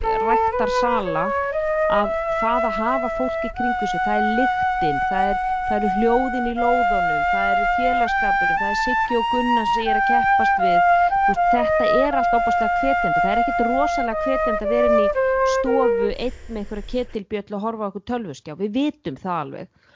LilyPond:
\new Staff \with { instrumentName = "flute" } { \time 4/4 \tempo 4 = 119 a'4 b'4 cis''4 dis''4 | e''2. fis''4~ | fis''1~ | fis''4 f''2. |
g''4 a''4 ais''4. g''8~ | g''4 f''4 g''8 f''8 dis''4 | f''1 | dis''4 d''4 c''4 ais'4 | }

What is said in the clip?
rættar sala að það að hafa fólk í kringu sig, það er lyktinn, það, er, það eru hljóðin í lóðunum, það er félagskapurinn, það er Siggi og Gunnar sem ég er að keppast við, veist, þetta er allt óbáslega hvetjandi, það er ekkit rosalega hvetjandi að vera inn í stofu einn með einhverja ketilbjöll og horfa okkur tölvuskjá, við vitum það alveg.